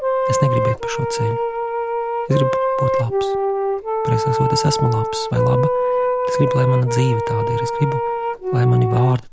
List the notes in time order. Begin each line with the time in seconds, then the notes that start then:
0.00 C5
0.79 A#4
2.29 C5
3.04 G4
3.81 A4
5.32 B4
6.84 A#4
8.38 F#4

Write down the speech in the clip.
es negribu iet pa šo ceļu. Es gribu būt labs. Precīzāk sakot, es esmu labs vai laba. Es gribu, lai mana dzīve tāda ir. Es gribu, lai mani vārdi